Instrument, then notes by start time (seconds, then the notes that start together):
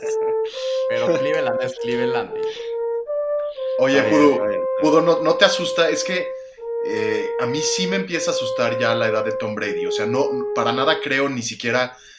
horn
0.00 A4
0.53 C5
1.76 A#4
2.28 A4
2.56 A#4
3.06 D5
3.55 C5
6.57 A#4
8.10 C5
9.60 G#4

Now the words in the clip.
Pero Cleveland es Cleveland. y- Oye, bien. Pudu, ¿no, no te asusta? Es que eh, a mí sí me empieza a asustar ya la edad de Tom Brady. O sea, no, para nada creo ni siquiera